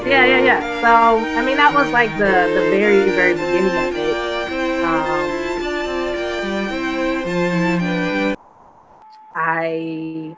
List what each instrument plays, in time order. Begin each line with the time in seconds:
0.00 cello A#2, viola D4, violin F4 A#4
0.57 cello A#3, violin A#4 F5
1.13 cello D#4, viola D#4, violin G5
1.70 cello D#3
2.23 cello D#4, viola F4, violin A4 C5
2.80 cello D4, violin A#4 F5
3.06 violin G5
3.36 cello C4, violin C5 A5
3.91 cello A#3, violin D5 G5
4.47 cello C4, viola E4, violin C5
5.04 cello F4, viola F4, violin A5
5.29 cello E4
5.60 cello D4, violin D5
5.85 cello C4
6.14 cello A#3, violin G5
6.42 cello G3
6.68 cello C4, viola E4, violin C5
7.24 cello F3, viola F4, violin A5
7.52 viola E4
7.79 viola D4, violin B4 G5
8.10 cello G3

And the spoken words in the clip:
Yeah, yeah, yeah. So I mean, that was like the the very very beginning of it. Um, I